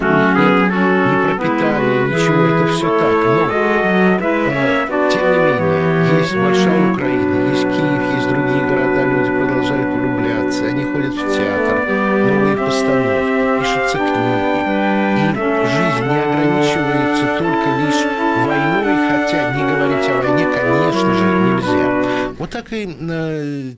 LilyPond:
<<
  \new Staff \with { instrumentName = "trumpet" } { \time 4/4 \tempo 4 = 86 fis'8 gis'8 a'4 b'2 | cis''4 dis''4 e''4 d''4 | cis''2 b'2~ | b'1 |
d''2 e''4. f''8 | g''2 e''4 fis''4~ | fis''4 a''4. g''8 fis''4~ | fis''8 e''8 d''4 cis''4 b'4 | }
  \new Staff \with { instrumentName = "clarinet" } { \time 4/4 cis'4 fis'4 e'8 fis'8 gis'4 | a'2 b'8 cis''8 fis'4 | g'4 fis'8 e'8 d'2~ | d'1~ |
d'4 g'2.~ | g'4 b'4 a'2~ | a'1 | fis'4. gis'8 ais'4 fis'4 | }
  \new Staff \with { instrumentName = "saxophone" } { \time 4/4 a8 b8 cis'4 b4 e'4~ | e'4 fis'4 e'8 cis'8 d'8 b8~ | b4 ais4 fis2~ | fis1 |
g8 a8 b4 c'2 | d'2 cis'4 d'4~ | d'4 e'8 d'8 e'4 d'4 | cis'4 d'8 e'4. d'4 | }
  \new Staff \with { instrumentName = "cello" } { \time 4/4 fis2 gis4 e4 | a4 gis8 fis8 gis8 ais8 b4 | e4 fis4 b,2~ | b,1 |
b4 g4 c'2 | b4 g4 a4 d4 | d'4 cis'2 d'4 | ais4 b4 fis4 b,4 | }
>>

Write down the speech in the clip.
у них нет ни пропитания, ничего. Это все так. Но э, тем не менее, есть большая Украина, есть Киев, есть другие города, люди продолжают влюбляться, они ходят в театр, новые постановки, пишутся книги. И жизнь не ограничивается только лишь войной, хотя не говорить о войне, конечно же, нельзя. Вот так и э,